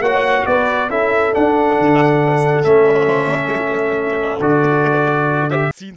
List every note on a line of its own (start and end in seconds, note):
0.00 0.44 A#3
0.00 0.90 F#4
0.00 0.46 C#5
0.00 0.45 F#5
0.46 0.90 B3
0.46 0.90 B4
0.46 0.89 D5
0.90 1.33 C#4
0.90 1.33 E4
0.90 5.71 A4
0.90 1.33 E5
1.33 2.64 D4
1.33 1.79 D4
1.33 2.64 F#5
1.79 2.64 D3
2.64 4.39 A3
2.64 4.40 C#4
2.64 4.39 E5
4.40 5.71 D3
4.40 5.50 F#4
4.40 5.50 D5
5.50 5.71 G4
5.50 5.71 E5